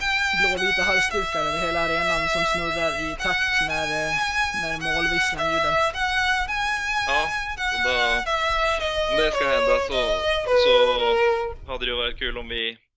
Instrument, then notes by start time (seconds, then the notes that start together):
violin
0.00 G5
0.57 F#5
1.10 E5
3.19 F#5
3.69 G#5
4.80 F#5
5.37 E5
5.93 F#5
6.47 G#5
7.56 F#5
8.25 E5
8.79 D#5
9.33 C#5
9.91 D#5
10.46 B4
10.97 A#4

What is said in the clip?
blåvita halsdukar över hela arenan som snurrar i takt när, när målvisslan ljuder. Ja, så då, om det ska hända så, så hade det ju varit kul om vi